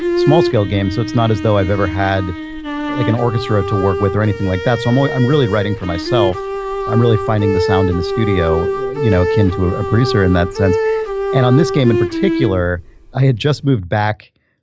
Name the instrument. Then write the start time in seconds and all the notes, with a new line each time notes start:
viola
0.00 F4
0.54 D#4
2.64 D4
3.17 G4
4.22 A#4
5.82 D#4
6.06 F4
6.33 G4
7.39 A4
7.91 G4
8.95 A4
9.49 G4
10.55 A4
11.05 G4
11.83 F4
12.10 E4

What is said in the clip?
small scale games so it's not as though i've ever had like an orchestra to work with or anything like that. So i'm always, i'm really writing for myself. I'm really finding the sound in the studio uh, you know akin to a, a producer in that sense and on this game in particular, I had just moved back